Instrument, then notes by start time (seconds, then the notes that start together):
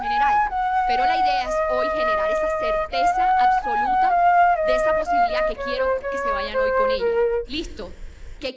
flute
0.00 G#5
0.48 F#5
1.43 D#5
2.91 F5
3.12 F#5
3.62 G#5
3.86 F#5
4.09 F5
4.55 D#5
5.05 F5
5.28 D#5
5.56 C#5
5.76 C5
6.02 C#5
6.52 C5
6.98 A#4